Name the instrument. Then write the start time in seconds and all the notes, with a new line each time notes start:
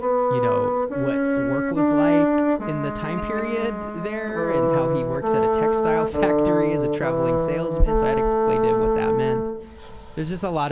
bassoon
0.00 B3
0.89 C#4
1.74 D4
2.59 G#3
4.33 E3
5.21 A3
6.12 D3
6.98 E3
7.85 A3